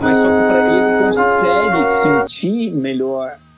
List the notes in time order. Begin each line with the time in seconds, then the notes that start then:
0.00 C4 D#4 G#4 F#5
1.15 C#4 F4 F5
1.71 F#4 A#4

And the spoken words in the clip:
Mas só que para ele ele consegue sentir melhor